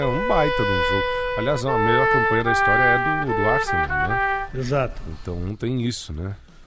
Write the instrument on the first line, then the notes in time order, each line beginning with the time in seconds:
oboe
0.00 B4
1.66 A4
2.44 G4
3.27 A4
3.66 G4
3.88 F#4
4.07 G4